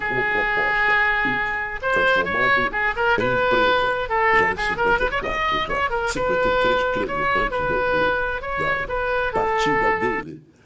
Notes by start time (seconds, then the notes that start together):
0.00 G#4
1.82 C5
2.25 C#5
2.71 G#4
2.95 A#4
3.19 B4
4.09 A4
4.56 G#4
4.76 A#4
4.99 B4
5.10 C#5
5.23 D#5
5.68 C#5
5.90 A#4
6.15 B4
7.07 C#5
7.50 B4
8.41 C#5
8.88 B4
9.32 A4